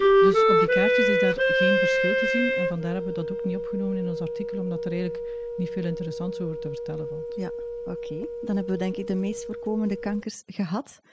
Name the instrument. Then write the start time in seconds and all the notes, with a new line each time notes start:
clarinet
0.00 G4
0.33 A4
0.67 B4
1.37 C5
2.73 A#4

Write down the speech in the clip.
Dus op die kaartjes is daar geen verschil te zien en vandaar hebben we dat ook niet opgenomen in ons artikel, omdat er eigenlijk niet veel interessants over te vertellen valt. Ja, oké. Okay. Dan hebben we denk ik de meest voorkomende kankers gehad.